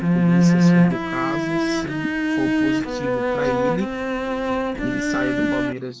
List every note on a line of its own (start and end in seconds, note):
0.00 0.90 F3
0.90 1.86 E4
1.87 2.83 D#4
2.84 3.79 B3
3.79 4.74 C4
4.78 5.73 D4